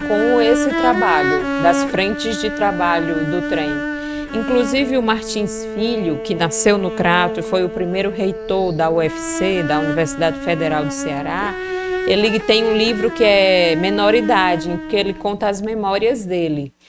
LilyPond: \new Staff \with { instrumentName = "cello" } { \time 4/4 \tempo 4 = 126 d'4. e'8 fis'4 cis'4 | d'1~ | d'4 cis'4 a2~ | a1~ |
a2. e'4 | d'4 cis'2. | fis'4. gis'16 a'16 gis'4 fis'8 e'8 | dis'1 | }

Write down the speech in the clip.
com esse trabalho, das frentes de trabalho do trem. Inclusive o Martins Filho, que nasceu no Crato foi o primeiro reitor da UFC, da Universidade Federal do Ceará, ele tem um livro que é Menoridade, em que ele conta as memórias dele.